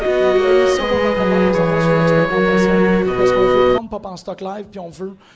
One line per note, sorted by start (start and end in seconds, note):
0.00 0.36 B3
0.00 0.77 F#4
0.00 1.52 D#5
0.00 0.38 D#5
0.36 0.74 A#3
0.36 0.78 C#5
0.77 1.16 G#3
0.77 2.29 G#4
0.77 2.31 B4
1.16 1.54 F#3
1.53 2.29 E3
1.53 3.04 C#5
2.29 3.05 F#3
2.29 3.78 F#4
2.29 3.06 A#4
3.06 3.78 B2
3.06 3.78 B4
3.06 3.78 D#5